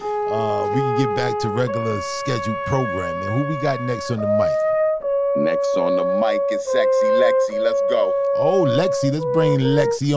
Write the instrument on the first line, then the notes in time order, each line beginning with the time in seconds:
horn
0.00 G#4
1.66 C#5
4.17 D#5
5.01 C#5
6.66 C5
7.49 C#5
9.17 B4
9.61 A#4